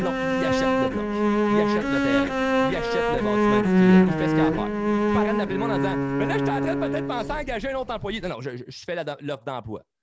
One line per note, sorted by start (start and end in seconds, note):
0.00 0.91 C4
0.91 1.81 G#3
1.81 2.27 C#4
2.27 2.73 C4
2.73 3.18 A#3
3.19 3.64 G#3
3.64 4.07 F#3
4.07 4.52 D#3
4.56 5.47 G#3
5.47 7.29 C#3